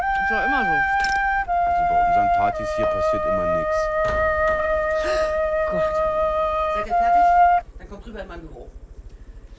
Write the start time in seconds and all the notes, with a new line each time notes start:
0.00 G5
1.46 F5
2.52 D#5
6.88 F5